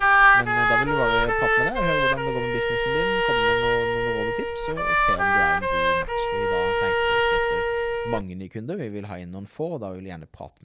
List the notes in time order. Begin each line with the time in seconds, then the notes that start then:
0.00 G4
0.45 G#4
0.86 A#4
1.27 A4
1.74 C5
2.16 A#4
4.76 D5
5.18 G4
5.61 C5
6.07 A#4